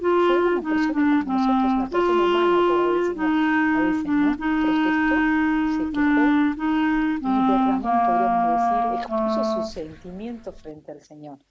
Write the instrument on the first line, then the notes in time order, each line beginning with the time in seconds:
clarinet
0.00 F4
0.61 D#4
0.92 D4
1.25 C4
1.91 F4
3.14 D#4
4.04 D4
4.38 D#4
5.92 D4
6.56 D#4
7.20 C4
7.81 A#3
9.07 A3